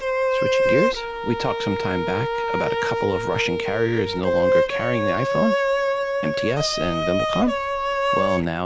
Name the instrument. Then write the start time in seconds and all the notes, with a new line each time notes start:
violin
0.00 C5
0.94 A#4
4.23 C5
4.68 C#5
6.56 D#5
7.47 C#5